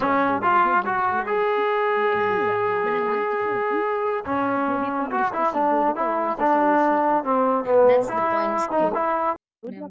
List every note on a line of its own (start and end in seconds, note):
0.00 0.42 C#4
0.42 0.84 F4
0.85 1.26 F#4
1.26 4.24 G#4
4.25 5.10 C#4
5.10 5.32 F#4
5.32 5.53 E4
5.53 5.95 D4
5.95 6.38 E4
6.39 7.23 D4
7.23 7.64 C4
7.64 8.07 B3
8.08 8.70 E4
8.70 8.92 D#4
8.94 9.36 E4